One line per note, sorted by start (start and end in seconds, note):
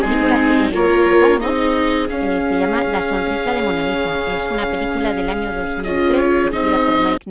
0.00 0.71 G#3
0.00 0.72 C4
0.00 0.68 G#4
0.07 0.72 D#4
0.72 1.41 A#3
0.72 1.40 F4
0.72 1.38 A#4
0.72 1.39 C#5
1.38 2.09 C4
1.38 2.08 D#4
1.38 7.18 G#4
1.38 2.08 D#5
2.09 5.84 C#4
2.09 3.45 C#4
2.09 5.83 F5
3.45 5.84 C#3
5.83 6.52 C#4
5.83 6.51 F4
5.83 6.16 D#5
6.16 6.50 C#5
6.51 7.18 C4
6.51 7.18 D#4
6.51 7.18 D#5